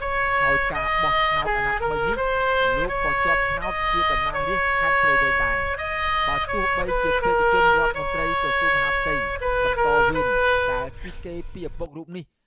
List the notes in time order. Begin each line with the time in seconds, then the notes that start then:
0.00 C#5
0.73 D#5
1.45 G#4
1.80 A#4
2.16 C5
2.88 C#5
3.61 D#5
4.33 C#5
5.77 D#5
6.47 C#5
6.87 B4
7.21 A#4
7.94 C#5
9.40 B4
9.76 A#4
10.13 B4